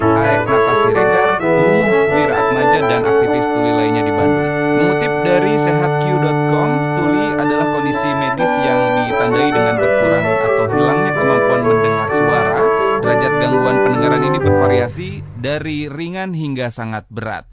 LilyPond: <<
  \new Staff \with { instrumentName = "trumpet" } { \time 4/4 \tempo 4 = 129 a'8 b'8 cis''4 d''4 e''4~ | e''4 a''4 g''8 fis''4.~ | fis''1~ | fis''1 |
a''2 g''2 | fis''4 e''2 d''4~ | d''4 cis''4 d''4 cis''4 | d''4 b'4 a'4 g'4 | }
  \new Staff \with { instrumentName = "horn" } { \time 4/4 e'4 a'2 gis'4 | a'1~ | a'1~ | a'1~ |
a'2 b'4. a'8~ | a'8 d''4. cis''4 a'4 | b'4 a'2.~ | a'4 g'4 fis'4 d'4 | }
  \new Staff \with { instrumentName = "trombone" } { \time 4/4 cis'8 d'8 e'4 fis'4 b4 | cis'8 d'8 e'8 d'8 e'8 cis'8 d'4~ | d'1~ | d'1~ |
d'4 e'4 d'4. e'8 | fis'8 a'8 b'4 a'8 g'8 fis'4 | e'2 fis'4 e'4 | d'2~ d'8 c'8 b4 | }
  \new Staff \with { instrumentName = "tuba" } { \time 4/4 a,4 a8 gis8 fis4 e4 | a8 b8 cis'8 b8 cis'8 a8 d'4~ | d'4 d2.~ | d2. d'4~ |
d'4 cis'4 b4. cis'8 | d'8 fis8 g8 e8 a4 d4 | gis4 a4 d8 fis8 a8 g8 | fis8 d8 g4 d4 g,4 | }
>>